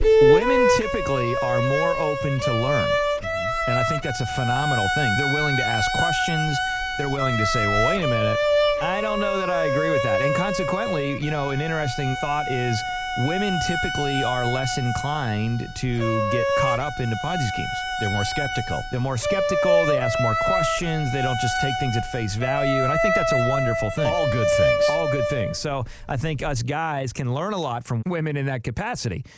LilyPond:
\new Staff \with { instrumentName = "violin" } { \time 4/4 \tempo 4 = 75 a'8 b'8 cis''2 d''4 | e''4 fis''2.~ | fis''4 e''4 d''4 cis''4~ | cis''2 fis''2~ |
fis''1 | cis''4 fis''2. | d''4 e''4 fis''2 | e''2 d''2 | }